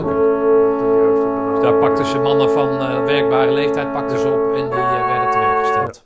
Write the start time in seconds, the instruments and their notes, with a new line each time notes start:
0.00 tuba A3, trombone C#4, horn A4, trumpet E5
4.70 trombone F#4, trumpet C#5